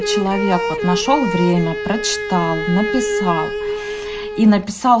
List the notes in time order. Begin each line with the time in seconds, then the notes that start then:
0.00 G#4
0.30 A#4
0.78 G#4
1.04 A#4
1.55 G#4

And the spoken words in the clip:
человек вот нашел время, прочитал, написал и написал